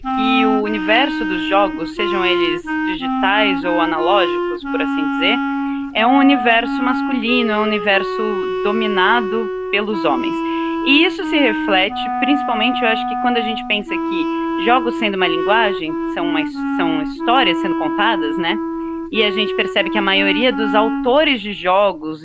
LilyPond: \new Staff \with { instrumentName = "clarinet" } { \time 4/4 \tempo 4 = 91 c'4 dis'2 f'4 | dis'8 c'8 cis'8 dis'8 f'4 cis'4~ | cis'4 b4 cis'4 gis'4 | fis'2. e'4~ |
e'4 dis'4 b2~ | b4 e'2 fis'4 | e'8 d'8 cis'4 e'2~ | e'4 fis'4 e'8 d'8 cis'4 | }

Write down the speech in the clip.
que o universo dos jogos, sejam eles digitais ou analógicos, por assim dizer, é um universo masculino, é um universo dominado pelos homens. E isso se reflete, principalmente, eu acho que quando a gente pensa que jogos sendo uma linguagem, são, uma, são histórias sendo contadas, né? E a gente percebe que a maioria dos autores de jogos,